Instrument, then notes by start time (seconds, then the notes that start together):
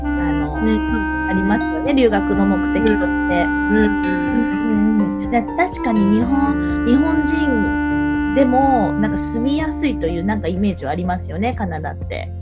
clarinet
0.00 D4
0.50 D#4
2.06 D4
5.73 E4
6.27 D4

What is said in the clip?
あの、ねね、ありますよね。留学の目的として。確かに日本日本人でもなんか住みやすいというなんかイメージはありますよねカナダって。